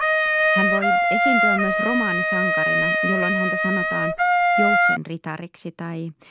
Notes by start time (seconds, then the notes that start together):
0.00 D#5
0.81 F5
1.58 D#5
4.18 F5